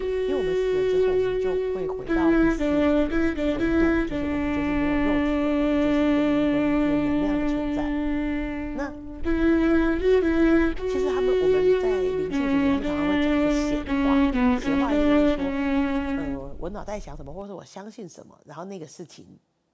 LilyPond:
\new Staff \with { instrumentName = "viola" } { \time 4/4 \tempo 4 = 117 fis'1 | e'4 d'4 e'8 d'8 e'4 | d'1~ | d'1~ |
d'2 e'4. fis'8 | e'4 fis'2. | cis'4 d'2 cis'4 | b8 cis'8 d'4 cis'2 | }